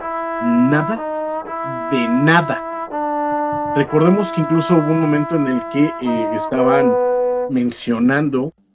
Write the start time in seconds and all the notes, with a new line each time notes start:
0.00 E4
0.97 D#4
1.46 E4
2.90 D4
3.87 E4
6.04 D#4
6.55 B3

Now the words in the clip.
nada de nada. Recordemos que incluso hubo un momento en el que eh, estaban mencionando